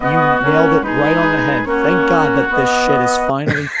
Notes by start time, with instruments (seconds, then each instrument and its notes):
0.00 bassoon B3, clarinet B3, oboe F#4, flute D#5
0.41 bassoon A#3, clarinet C#4, flute C#5
0.81 bassoon G#3, clarinet D#4, oboe G#4, flute B4
1.64 bassoon A#3, clarinet C#4, oboe F#4, flute C#5
2.49 bassoon B3, clarinet B3, flute D#5